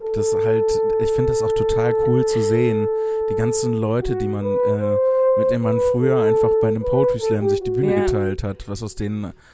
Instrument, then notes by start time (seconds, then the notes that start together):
horn
0.00 A4
4.00 F#4
4.41 B4
4.79 C5
5.60 B4
5.99 A4
6.80 B4
7.19 A4
7.40 G4
7.60 F#4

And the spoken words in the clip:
Das halt, ich finde das auch total cool zu sehen. Die ganzen Leute, die man, äh, mit denen man früher einfach bei einem Poetry Slam sich die Bühne Ja. geteilt hat, was aus denen